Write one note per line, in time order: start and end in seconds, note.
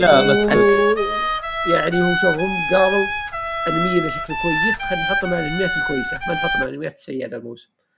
0.00 0.47 F#5
0.48 0.95 C#5
0.95 1.42 D#5
1.42 1.89 E5
1.91 2.37 F#5
2.37 3.32 G#5
3.32 4.27 E5
4.29 4.76 A5
4.79 5.24 G5
5.24 6.19 F#5
6.20 6.66 G5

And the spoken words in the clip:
لا، و... يعني هو شوف هم قالوا أنمينا شكله كويس خلينا نحطه مع الأنميات الكويسة. ما نحطه مع الأنميات السيئة هذا الموسم.